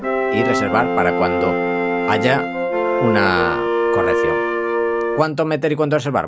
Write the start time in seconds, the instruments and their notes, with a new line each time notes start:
0.00 clarinet C4, bassoon C4, horn G4, trumpet E5
0.34 bassoon C3
0.65 bassoon F3, horn A4, trumpet F5
2.51 horn C5
2.68 bassoon A3, clarinet F4
3.33 bassoon A#3, horn A#4, trumpet D5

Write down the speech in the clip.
y reservar para cuando haya una corrección. ¿Cuánto meter y cuánto reservar?